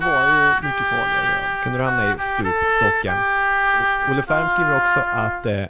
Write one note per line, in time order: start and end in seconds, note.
0.00 0.61 F#4
0.61 1.84 G4
1.84 2.15 F#4
2.18 2.43 G4
2.43 3.04 A4
3.06 4.26 G4
4.26 5.49 F4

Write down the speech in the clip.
var ju mycket farligare. Ja. Kunde du hamna i stupstocken? Olle Färm skriver också att eh,